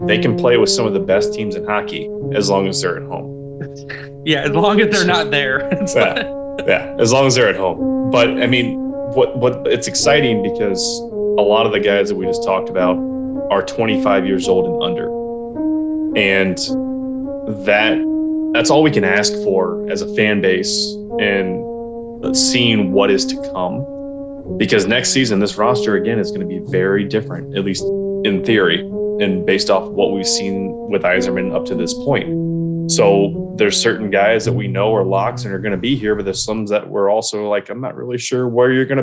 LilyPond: \new Staff \with { instrumentName = "tuba" } { \time 4/4 \tempo 4 = 54 f8 g8 gis4 cis2 | gis4 cis'2 c'4 | cis'4 ais4 gis4 ais8 c'8 | cis'8 c'8 ais4 dis'8 cis'8 c'8 cis'8 |
dis'4 gis2 ais4 | c'4 cis'4 fis4 gis4 | cis4 g4 gis4 ais4 | b4 e4 fis4 b,4 | }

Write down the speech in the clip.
They can play with some of the best teams in hockey as long as they're at home. Yeah, as long as they're not there. Yeah. Yeah, as long as they're at home. But I mean, what what it's exciting because a lot of the guys that we just talked about are 25 years old and under. And that that's all we can ask for as a fan base and seeing what is to come. Because next season, this roster again is going to be very different, at least in theory, and based off what we've seen with Yzerman up to this mm-hmm. point. So there's certain guys that we know are locks and are going to be here, but there's some that we're also like, I'm not really sure where you're going to